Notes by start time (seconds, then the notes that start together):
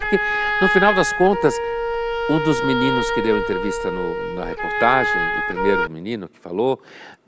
0.00 G#4
1.32 A#4
4.57 G#4
5.55 A#4